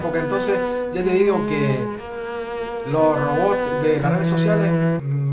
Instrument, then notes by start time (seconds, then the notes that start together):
cello
0.00 B3
1.01 G#3
1.98 A#3
2.98 B3
4.02 E3